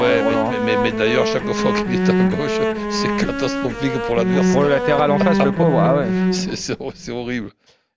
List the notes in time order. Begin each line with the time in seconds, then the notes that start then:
0.00 C#4
0.46 B3
0.91 A3
1.41 G#3
1.85 F#3
2.32 A3
2.76 G#3
3.23 C#4
3.71 A#3
4.15 F#3
4.61 B3
5.06 G3
5.55 E3
6.00 F#3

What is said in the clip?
Ouais, euh, mais, Roland, hein. mais, mais- mais d'ailleurs, chaque fois qu'il est à gauche, c'est catastrophique pour l'adversaire. pour le latéral en face, le pauvre. Ah ouais. C'est- C'est c'est horrible.